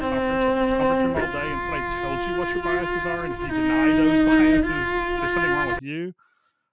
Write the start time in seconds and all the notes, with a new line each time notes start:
0.00 C4
1.20 F4
3.49 D#4
4.63 F4